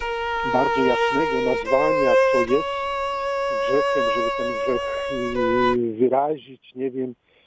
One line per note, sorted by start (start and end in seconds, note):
0.00 1.64 A#4
1.65 2.47 C5
2.47 5.34 C#5
5.34 5.75 B4